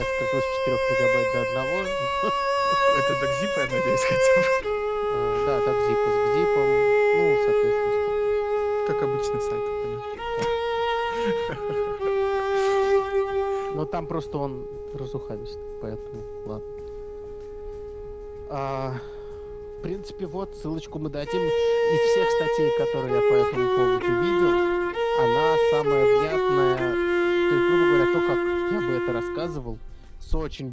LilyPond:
\new Staff \with { instrumentName = "violin" } { \time 4/4 \tempo 4 = 65 c''2 cis''2 | c''4 gis'2.~ | gis'2. ais'4~ | ais'8 gis'8 g'2 gis'4~ |
gis'1~ | gis'2. ais'4~ | ais'4 gis'8 fis'8 f'4 ais'4 | gis'8 fis'8 f'2. | }